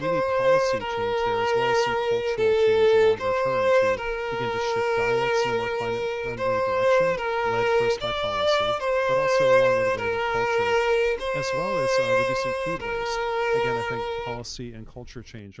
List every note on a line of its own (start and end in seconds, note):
0.00 0.79 C5
0.79 2.37 A#4
2.37 3.17 A4
3.19 3.96 C5
3.96 6.36 A#4
6.37 7.17 C5
7.17 7.97 A#4
8.00 8.79 D5
8.79 9.97 C5
9.97 11.17 A#4
11.19 12.79 C5
12.79 14.39 A#4